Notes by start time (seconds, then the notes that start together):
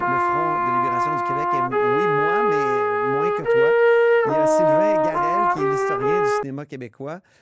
0.00 F4
1.71 G#4
3.44 A#4
4.28 D#4
5.14 F4
5.57 G4
6.00 G#4